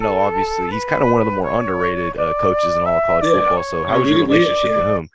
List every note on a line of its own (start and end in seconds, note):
0.00 0.70 A4
0.70 1.42 B4
1.43 2.14 C#5
2.16 2.85 D5
2.85 3.20 E5
3.20 3.56 D5
3.56 4.27 C#5
4.28 4.99 D5